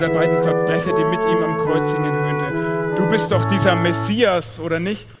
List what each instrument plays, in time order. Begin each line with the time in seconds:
0.00 tuba E3, trombone B3, horn G#4, trumpet E5
0.44 trumpet D5
0.84 tuba F#3, trombone A3, horn A4, trumpet C#5
1.24 tuba E3
1.63 tuba D3, trombone F#4, trumpet B4
2.47 tuba E3, trombone E4, horn G#4
2.89 trombone D4
3.30 tuba A2, trombone C#4, horn E4, trumpet A4